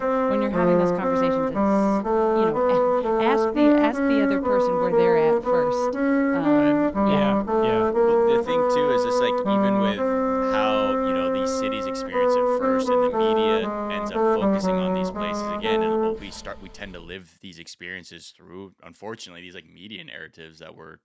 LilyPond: \new Staff \with { instrumentName = "bassoon" } { \time 4/4 \tempo 4 = 119 c'4 f4 c'4 g4 | a4 b4 a4 d'8. cis'16~ | cis'8. b4 ais4 b4 cis'16~ | cis'8. d'4 g4 a4 ais16~ |
ais8. b2 g4 c'16~ | c'1 | b4 c'8 b8 a4 gis4 | a8 g8 fis4 gis4 a4 | }